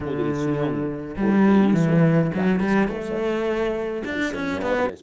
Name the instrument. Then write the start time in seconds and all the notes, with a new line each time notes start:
cello
0.00 D3
1.16 G3
1.73 E3
2.34 F#3
2.60 G3
2.87 A3
4.04 D4
4.33 C#4
4.61 B3